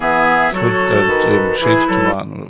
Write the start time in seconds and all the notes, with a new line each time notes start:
0.00 E3 B3 G#4 E5
0.51 F#3 F#4 A4 C#5
1.06 D#3 B4
1.59 E3 E4 G#4
1.87 F#3 A4